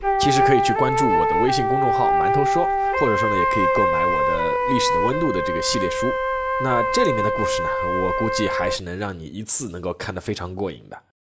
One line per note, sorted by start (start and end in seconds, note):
0.02 0.75 G4
0.75 1.47 A4
1.47 2.93 G4
2.93 4.37 C5
4.37 5.10 B4
5.11 8.77 C5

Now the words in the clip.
其实可以去关注我的微信公众号“馒头说”，或者说呢也可以购买我的《历史的温度》的这个系列书。那这里面的故事呢，我估计还是能让你一次能够看得非常过瘾的。